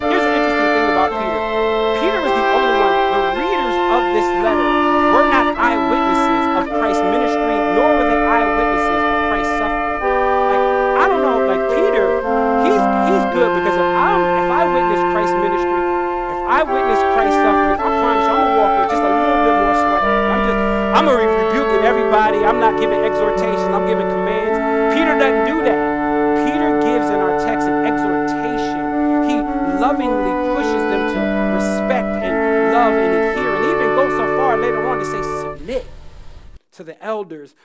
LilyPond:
<<
  \new Staff \with { instrumentName = "flute" } { \time 4/4 \tempo 4 = 54 f''4 e''4 g''4 a''4 | ais''4 a''4 f''2~ | f''4 g''4 e''4 f''4 | a''2. g''4 |
a''8 g''8 f''4 e''2 | d''2 e''4 fis''4~ | fis''1 | e''2 d''2 | }
  \new Staff \with { instrumentName = "oboe" } { \time 4/4 d''4 c''2. | d''4 e''4 d''2~ | d''2 c''2~ | c''2. cis''8 d''8 |
e''4 d''2 cis''4 | a'1~ | a'2. b'4~ | b'4 a'2. | }
  \new Staff \with { instrumentName = "clarinet" } { \time 4/4 a'2 g'4 f'4~ | f'4 e'4 a'2~ | a'4 g'2 c'4 | f'2. g'4 |
a'2 ais'4 a'8 g'8 | fis'2 cis'4 d'4~ | d'1~ | d'4 cis'4 fis'2 | }
  \new Staff \with { instrumentName = "bassoon" } { \time 4/4 d'4 a4 e'4 f'4 | d'4 cis'4 d'2~ | d'4 b4 c'8 ais8 a8 g8 | f2 f'4 e'8 d'8 |
cis'4 d'4 g4 a4 | d4 fis4 a4 d4~ | d2 d'8 cis'8 b8 a8 | g4 a4 d2 | }
>>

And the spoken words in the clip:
Here's the interesting thing about Peter. Peter was the only one. The readers of this letter were not eyewitnesses of Christ's ministry, nor were they eyewitnesses of Christ's suffering. Like, I don't know, like Peter, he's he's good because if I'm if I witness Christ's ministry, if I witness Christ's sufferings, I promise you, I'm gonna walk with just a little bit more swag. I'm just, I'm gonna be rebuking everybody. I'm not giving exhortations, I'm giving commands. Peter doesn't do that. Peter gives in our text an exhortation. He lovingly pushes them to respect and love and adhere, and even go so far later on to say, submit. To the elders.